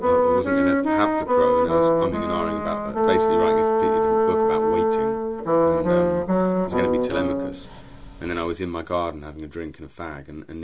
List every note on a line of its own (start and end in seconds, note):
0.00 0.42 B3
0.44 0.84 C#4
0.84 1.25 D#4
1.26 1.67 B3
1.67 2.09 E3
2.12 2.93 G#3
2.93 5.43 A3
5.44 5.83 E3
5.83 6.25 F3
6.27 6.69 F#3
6.70 7.09 B2
7.09 7.51 C#3